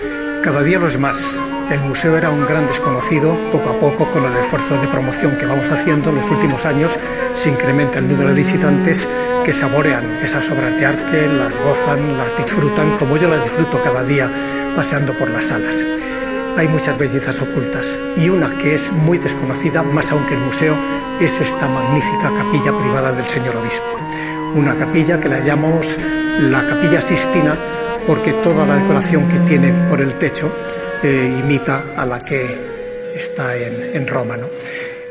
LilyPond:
\new Staff \with { instrumentName = "cello" } { \time 4/4 \tempo 4 = 60 d'4 cis'4 b4 a4 | b8 cis'8 d'4 gis8 ais8 b4 | fis4 b8 cis'8 dis'4 cis'8 b8 | ais8 gis8 ais8 b8 cis'4 dis'4 |
c'4 cis'2 cis4 | cis'4 c'4 gis4 ais4 | dis2 dis'8 d'8 c'8 ais8 | a8 g8 f4 ais2 | }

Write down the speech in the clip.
Cada día lo es más. El museo era un gran desconocido. Poco a poco, con el esfuerzo de promoción que vamos haciendo en los últimos años, se incrementa el número de visitantes que saborean esas obras de arte, las gozan, las disfrutan, como yo las disfruto cada día paseando por las salas. Hay muchas bellezas ocultas y una que es muy desconocida, más aún que el museo, es esta magnífica capilla privada del señor obispo. Una capilla que la llamamos la capilla Sistina porque toda la decoración que tiene por el techo imita a la que está en, Roma.